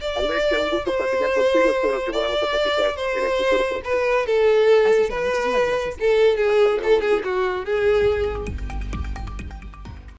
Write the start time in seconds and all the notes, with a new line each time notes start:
0.00 D5
0.85 C5
2.12 D5
2.96 C5
3.84 B4
4.26 A4
5.09 B4
5.99 A4
6.37 G#4
6.83 A4
7.01 G#4
7.24 F#4
7.64 G#4